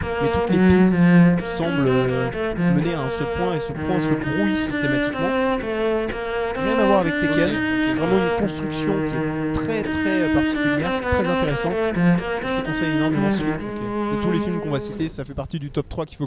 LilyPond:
\new Staff \with { instrumentName = "cello" } { \time 4/4 \tempo 4 = 128 ais4 fis4 f4 ais8 cis'8 | c'8 ais8 a8 f8 ais2 | dis4 dis'4 d'4 c'4 | a4 ais4 c'4 d'4 |
dis'4 ais4 dis2~ | dis4 dis'4. d'8 c'8 b8 | c'8 ais8 a8 f8 ais8 c'8 dis'4 | g8 dis8 gis2. | }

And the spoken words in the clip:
mais toutes les pistes semblent euh, mener à un seul point et ce point se brouille systématiquement rien à voir avec Tekken. Vraiment une construction qui est très très euh, particulière, très intéressante. Je te conseille énormément ce film. De tous les films qu'on va citer, ça fait partie du top 3 qu'il faut